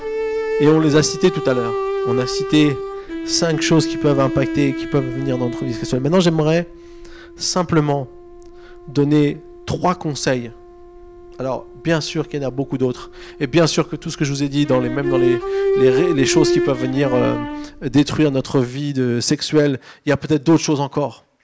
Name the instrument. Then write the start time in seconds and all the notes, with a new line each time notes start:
viola
0.00 A4
0.73 G4
3.08 E4
6.15 F4
14.63 D#4
15.02 F4
15.40 G4
16.16 F4
16.73 D#4
16.93 D4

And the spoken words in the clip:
Et on les a cités tout à l'heure. On a cité cinq choses qui peuvent impacter, qui peuvent venir dans notre vie sexuelle. Maintenant, j'aimerais simplement donner trois conseils. Alors, bien sûr qu'il y en a beaucoup d'autres. Et bien sûr que tout ce que je vous ai dit, même dans les, choses qui peuvent venir euh, détruire notre vie sexuelle, il y a peut-être d'autres choses encore.